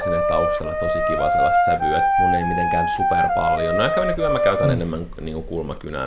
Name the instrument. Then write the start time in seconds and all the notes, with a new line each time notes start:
flute
0.00 D5
0.62 D#5
1.18 F5
1.79 G5
2.38 G#5
2.98 G5
3.28 F5
3.56 D#5
4.17 D5